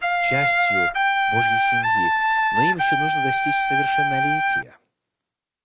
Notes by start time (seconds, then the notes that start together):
0.01 F5
0.94 G5
1.83 A5
2.78 G5